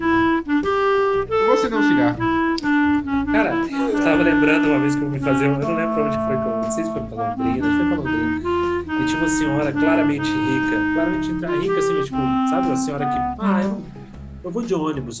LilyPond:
\new Staff \with { instrumentName = "clarinet" } { \time 4/4 \tempo 4 = 139 e'4 d'8 g'4. a'4 | d'4 e'4 d'4 cis'8 d'8 | e'8 cis'8 d'2. | cis'4 a2.~ |
a8 ais8 c'8 d'4 dis'4 f'8~ | f'8 dis'2 d'4 dis'8~ | dis'2~ dis'8 f'8 g'4 | c'2 b4 g4 | }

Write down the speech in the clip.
fumar. Eu vou acender um cigarro. Cara, eu tava lembrando uma vez que eu me fazer, eu não lembro pra onde foi que eu, não sei se foi pra Londrina, acho que foi pra Londrina. E tinha uma senhora claramente rica, claramente rica assim, mas tipo, sabe, uma senhora que, ah, eu não, eu vou de ônibus.